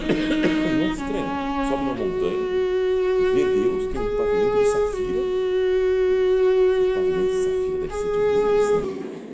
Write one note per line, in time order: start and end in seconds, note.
0.01 0.97 D#4
0.97 1.95 C#4
1.96 3.93 F#4
3.95 4.93 G#4
4.93 7.88 F#4
7.90 8.84 G#4